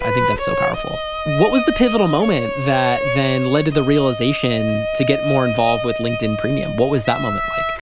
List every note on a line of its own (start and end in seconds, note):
0.00 0.37 B4
0.38 0.74 C#5
0.74 2.21 D#5
2.21 3.69 C#5
3.71 7.04 D#5
7.04 7.78 E5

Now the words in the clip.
I think that's so powerful. What was the pivotal moment that then led to the realization to get more involved with LinkedIn Premium? What was that moment like?